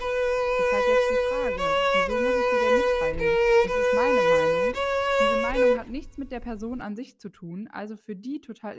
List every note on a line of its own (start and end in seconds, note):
0.00 1.57 B4
1.57 2.08 C#5
2.08 3.13 B4
3.19 3.67 A#4
3.67 4.72 B4
4.74 5.53 C#5
5.54 5.80 B4